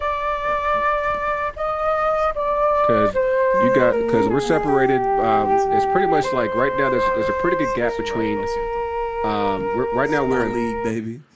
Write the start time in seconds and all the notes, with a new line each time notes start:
0.00 D5
1.56 D#5
2.34 D5
3.14 C5
3.91 A#4
4.29 G#4
4.67 G4
6.23 C5
7.80 A#4